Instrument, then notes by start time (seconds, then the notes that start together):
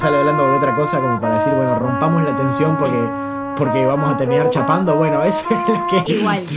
trombone
0.00 F4
1.22 D#4
1.82 C#4
3.64 D#4
3.93 C#4
4.24 B3
4.57 C#4
4.85 D#4
5.44 F4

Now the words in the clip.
sale hablando de otra cosa, como para decir, bueno, rompamos la tensión porque. Porque vamos a terminar chapando. Bueno, eso es lo que. Igual.